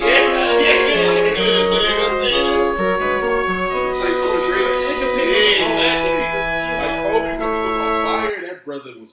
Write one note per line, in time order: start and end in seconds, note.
0.00 0.22 C#4
0.00 0.67 F4
0.00 0.44 G#4
0.00 1.37 C#5
0.24 0.47 C4
0.45 0.93 A#3
0.45 0.68 A#4
0.67 0.90 F#4
0.67 0.91 C5
0.91 1.36 F3
0.91 1.37 G#4
0.91 1.83 C#5
1.36 1.82 F#3
1.36 1.84 A#4
1.36 2.30 D#5
1.84 2.29 G#3
1.84 2.08 G#4
1.84 2.30 C5
2.08 2.31 F#4
2.29 2.75 C#3
2.29 2.77 F4
2.29 2.76 G#4
2.29 3.69 C#5
2.77 2.99 F#3
2.77 5.53 F#4
2.77 3.00 A#4
2.99 3.20 G#3
2.99 3.23 B4
3.20 3.43 A#3
3.20 3.93 C#5
3.47 3.70 F#3
3.69 5.55 B3
3.69 5.53 D#5
3.93 7.39 B4
5.53 7.37 E3
5.53 8.30 E4
5.53 7.39 G#5
7.37 8.29 A3
7.37 8.30 C#5
7.37 8.30 E5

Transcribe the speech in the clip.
Yeah, That's how I say yeah, it looked good, but it was Who go in? Because he's Tracy like Kobe, McGrady. bro, It depends Yeah, on the moment. exactly. If he was, you like know, Kobe when he was on fire, that brother was